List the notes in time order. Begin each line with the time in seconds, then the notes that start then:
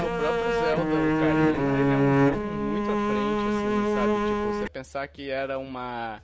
0.00 A#3
0.77 D#3
1.56 C#3
2.32 G#3